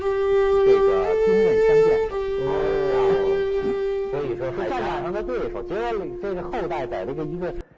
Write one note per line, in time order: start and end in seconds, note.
0.00 1.04 G4
1.04 2.09 A4
2.10 4.20 G4
4.20 7.61 F4